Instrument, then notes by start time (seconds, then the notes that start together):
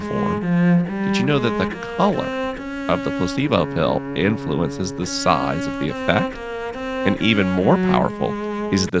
cello
0.00 G#3
0.42 F3
0.89 G3
1.28 G#3
1.73 A#3
2.13 C4
2.57 C#4
3.41 C#3
5.06 C#4
5.88 C4
6.33 A#3
6.74 C4
7.20 C#4
7.61 F#3
8.01 G#3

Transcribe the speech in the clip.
form, did you know that the color of the placebo pill influences the size of the effect? And even more powerful is the